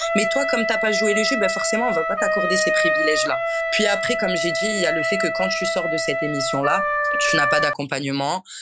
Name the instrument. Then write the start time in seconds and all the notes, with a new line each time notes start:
trumpet
0.00 E5
2.16 D#5
3.30 E5
6.62 D5